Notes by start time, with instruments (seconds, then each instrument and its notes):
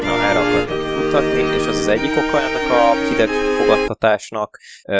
0.00 cello A#2, viola D4, violin A#4 F5
0.36 violin G#4
0.66 cello D#3, viola A#3, violin G4 D#5
1.95 viola D#4, cello D#4, violin A#4 G5
2.61 cello C#4
3.25 cello C4, violin G#4 G#5